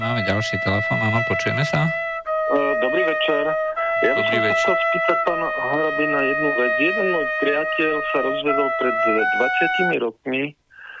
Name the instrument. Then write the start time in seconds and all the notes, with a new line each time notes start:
trumpet
0.00 E5
2.25 D#5
3.75 E5
5.24 D#5
8.46 E5
9.18 F#5